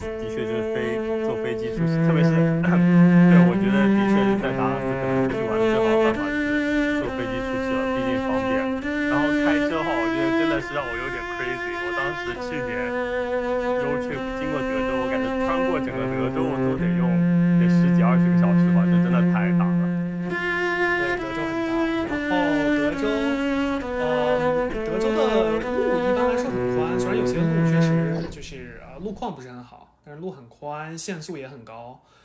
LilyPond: \new Staff \with { instrumentName = "cello" } { \time 4/4 \tempo 4 = 68 a2 e4 f4 | g4 c4 a4 d'4 | c'2 d'4 e'4 | f'2 b2 |
c'2 c4 f4~ | f2. f'4 | e'4 d'4 cis'4 b4 | a4 b4 b,4 e4 | }